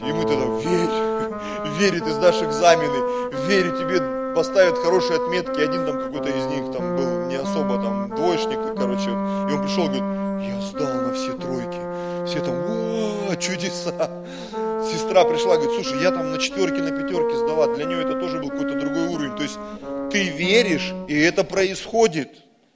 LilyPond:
\new Staff \with { instrumentName = "bassoon" } { \time 4/4 \tempo 4 = 91 a,4 a4 gis4 a4 | b4 c'2 b4~ | b16 c'4 c4 f4 g8.~ | g16 a4 g2~ g8.~ |
g16 c'4 f2~ f8.~ | f2 a4 ais4 | c'4 cis'4 ais4 c'4 | cis'4 gis4 cis4 fis4 | }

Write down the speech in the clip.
И мы тогда, верь, верь, ты сдашь экзамены, верь, тебе поставят хорошие отметки. Один там какой-то из них там был не особо там двоечник, короче, и он пришел и говорит, я сдал на все тройки. Все там, о, чудеса. Сестра пришла, говорит, слушай, я там на четверке, на пятерке сдала. Для нее это тоже был какой-то другой уровень. То есть ты веришь, и это происходит.